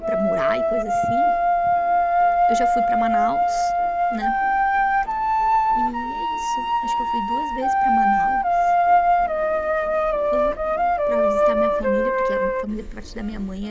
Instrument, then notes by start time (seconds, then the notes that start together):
flute
0.00 E5
0.83 F5
4.19 G5
5.06 A5
5.92 A#5
7.61 G5
8.43 F5
9.27 D#5
10.11 D5
10.56 D#5
10.77 F5
10.97 D5
11.82 C5